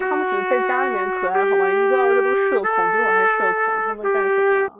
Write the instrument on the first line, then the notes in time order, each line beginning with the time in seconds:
trumpet
0.00 F#4
1.34 G4
2.63 A4
4.03 G4